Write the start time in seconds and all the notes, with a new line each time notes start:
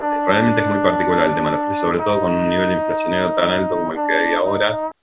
0.00 D4
1.98 D#4
3.95 D4
4.43 D#4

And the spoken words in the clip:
realmente es muy particular el tema de los precios, sobre todo con un nivel inflacionario tan alto como el que hay ahora,